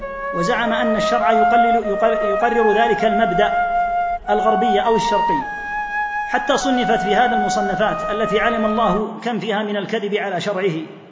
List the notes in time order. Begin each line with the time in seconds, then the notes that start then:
0.00 C#5
0.62 D#5
1.19 F5
1.81 D#5
2.40 G#5
2.98 F5
4.24 F#5
4.83 A#5
5.41 G#5
6.59 F#5
7.79 D#5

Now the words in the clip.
وزعم أن الشرع يقلل يقرر ذلك المبدأ الغربي أو الشرقي حتى صنفت في هذا المصنفات التي علم الله كم فيها من الكذب على شرعه